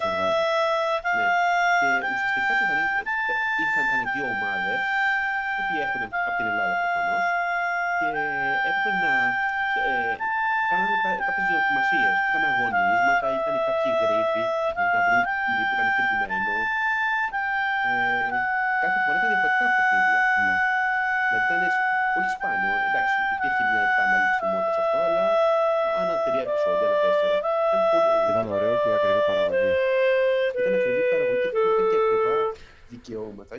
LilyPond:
\new Staff \with { instrumentName = "clarinet" } { \time 4/4 \tempo 4 = 59 e''4 f''4 g''4 a''4 | g''2 f''2 | g''2 a''4 g''4~ | g''8 f''8 e''4. f''8 g''4 |
a''4 g''4 fis''2~ | fis''2 g''4 fis''4 | e''2 d''4 e''4 | d''4 c''4 b'4 a'4 | }